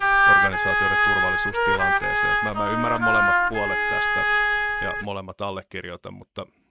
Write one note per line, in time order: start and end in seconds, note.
0.00 0.50 G4
0.51 1.52 G#4
1.53 1.78 A#4
1.78 2.00 G4
2.00 2.50 G#4
2.54 3.00 D#4
3.00 3.50 F4
3.53 5.04 G#4